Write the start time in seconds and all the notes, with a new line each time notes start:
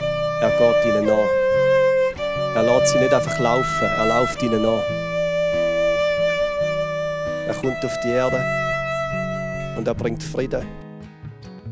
0.00 D5
1.04 C5
2.17 D5
3.26 E5
4.36 D5
7.64 E5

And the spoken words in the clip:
er geht ihnen nach. Er lässt sie nicht einfach laufen, er läuft ihnen nach. Er kommt auf die Erde und er bringt Frieden.